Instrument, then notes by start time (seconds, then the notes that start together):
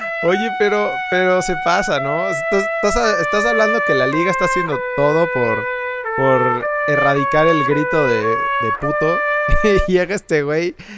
trumpet
0.00 E5
0.28 F#5
1.96 E5
3.02 D5
4.12 C5
4.71 B4
6.04 A4
6.61 D5
7.14 C#5
7.70 B4
8.21 C#5
8.81 D5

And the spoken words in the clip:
Oye, pero, pero se pasa, ¿no? Estás, estás, estás hablando que la liga está haciendo todo por, por erradicar el grito de, de puto. Y llega este güey